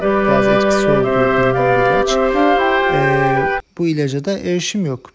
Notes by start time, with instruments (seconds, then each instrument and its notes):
0.00 bassoon G3, clarinet G4, oboe B4, flute D5
1.03 bassoon C4, oboe C5, flute E5
1.53 bassoon B3, oboe D5, flute F5
2.05 bassoon C4, oboe C5, flute E5
2.32 bassoon D4, flute F5
2.56 bassoon E4, flute G5
2.80 bassoon F4
3.07 bassoon G4
3.35 oboe B4